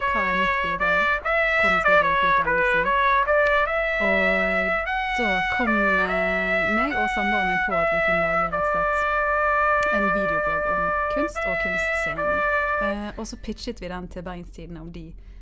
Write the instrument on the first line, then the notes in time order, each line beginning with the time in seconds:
trumpet
0.00 C#5
0.79 D5
1.24 E5
1.84 D5
2.02 C#5
2.45 B4
2.84 C#5
3.26 D5
3.66 E5
4.86 F#5
5.66 D5
6.08 E5
6.89 F#5
7.70 E5
8.51 D5
11.35 E5
12.16 D5